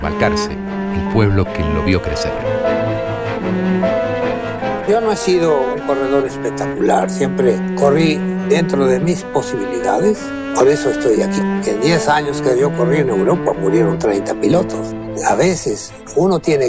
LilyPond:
\new Staff \with { instrumentName = "cello" } { \time 4/4 \tempo 4 = 124 gis4 g2 gis4 | ais4 b4 ais4 fis4 | b4 ais8 gis8 ais4 b4 | cis'4 cis4 fis2~ |
fis2. b4~ | b4 cis'4 d'4 g4 | a4 d4 e4 fis8 d8 | e4 a,2. | }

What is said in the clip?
Balcarce, el pueblo que lo vio crecer. Yo no he sido un corredor espectacular, siempre corrí dentro de mis posibilidades, por eso estoy aquí. En 10 años que yo corrí en Europa murieron 30 pilotos. A veces uno tiene